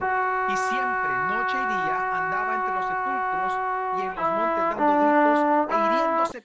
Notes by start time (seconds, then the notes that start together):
0.01 F#4
4.16 E4
4.78 D4
5.69 E4